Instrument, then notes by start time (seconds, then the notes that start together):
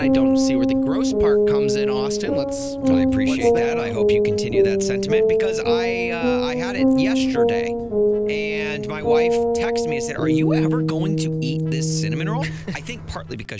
tuba
0.00 C4
1.10 G#3
2.27 C#4
2.81 C4
3.41 A#3
3.94 G#3
4.52 G3
5.08 A3
5.64 A#3
6.21 B3
6.78 C4
7.34 A#3
7.89 G#3
9.04 A#3
10.18 D#3